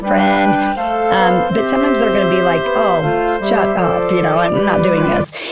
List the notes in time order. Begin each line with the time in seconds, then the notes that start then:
0.00 G3 D4 B4 G5
0.75 A3 A4 C5 F5
1.15 B3
1.49 C4 G4 E5
2.63 B3
3.01 A3 F4 F5
3.39 G3 G4 E5
3.76 F3 A4 D5
4.51 G3 G4 B4
4.92 F4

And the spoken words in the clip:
friend." Um, but sometimes they're going to be like, "Oh, shut up!" You know, I'm not doing this.